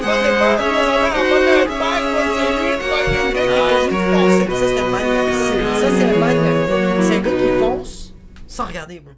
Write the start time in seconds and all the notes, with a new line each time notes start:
0.00 G#3 G#4 C5 F#5
0.57 C#4 C#5 E5
1.11 D#4 F#4 C5 F#5
1.65 C#4 G#4 E5
1.71 C#5
2.79 A#3 F#4 F#5
3.31 B3 B4 D#5
3.90 F#3 A#4 C#5
4.47 B2 B4 D#5
4.98 B3 F#4
5.29 A#3
5.57 G#3 G#4
5.83 F#3
6.10 E3 C#5
6.67 F#3 A#3 F#4
6.96 E4
7.23 B2 F#3 D#4 B4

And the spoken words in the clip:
Moi, c'est pas. Yo, sa mère a pas fait un pack, bro. C'est lui le fucking gars Ah. qui était juste forcé. Ça, c'était un maniaque, bro. C'est Ça, c'est un bro. maniaque, bro. C'est un gars qui fonce sans regarder, bro.